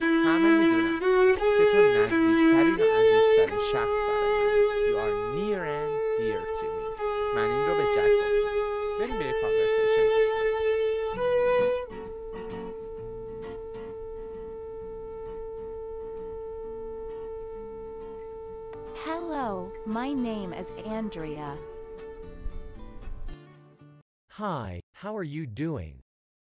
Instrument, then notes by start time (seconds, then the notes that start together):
violin
0.01 E4
1.01 F#4
1.39 G#4
2.10 E4
2.77 A4
3.49 G#4
5.58 A4
6.97 G#4
9.09 A4
11.16 B4
11.85 A4